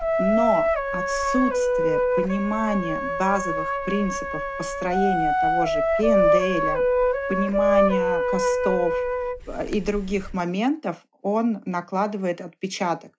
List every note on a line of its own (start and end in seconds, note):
0.00 0.75 E5
0.75 1.50 C#5
1.50 2.25 B4
2.28 4.90 C#5
4.90 5.64 F#5
5.64 6.01 E5
6.02 6.39 D5
6.39 6.75 C#5
6.75 7.12 B4
7.12 7.50 C#5
7.52 7.89 D5
7.89 9.39 B4